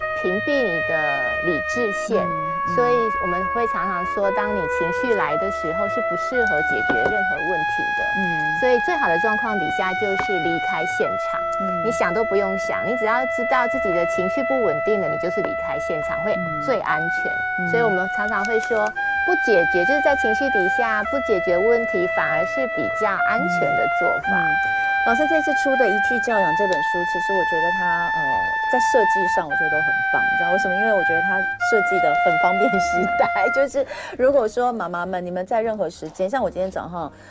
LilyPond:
\new Staff \with { instrumentName = "trumpet" } { \time 4/4 \tempo 4 = 57 dis''2 cis''2 | b'4 e''4 fis''4 gis''4~ | gis''4 fis''4. e''4.~ | e''1 |
fis''2 g''2 | e''2 f''4 g''4~ | g''4 a''2. | g''2 f''2 | }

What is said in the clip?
屏蔽你的理智线，所以我们会常常说，当你情绪来的时候，是不适合解决任何问题的。嗯，所以最好的状况底下就是离开现场。嗯，你想都不用想，你只要知道自己的情绪不稳定了，你就是离开现场会最安全。嗯、所以我们常常会说，不解决就是在情绪底下不解决问题，反而是比较安全的做法。老师这次出的一句教养这本书，其实我觉得它呃在设计上，我觉得都很。棒，你知道为什么？因为我觉得它设计的很方便携带。就是如果说妈妈们，你们在任何时间，像我今天早上